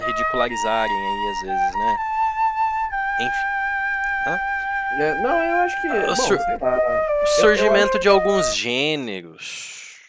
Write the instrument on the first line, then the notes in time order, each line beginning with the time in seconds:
flute
0.00 D#5
0.48 A#5
1.47 G5
1.73 A#5
1.96 A5
2.90 G5
6.33 F5
6.61 D#5
7.07 D5
7.56 C5
8.05 D#5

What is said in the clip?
Ridicularizarem aí, às vezes, né? Enfim. Ah? É, não, eu acho que. Ah, bom, sur lá, o surgimento eu, eu de alguns gêneros.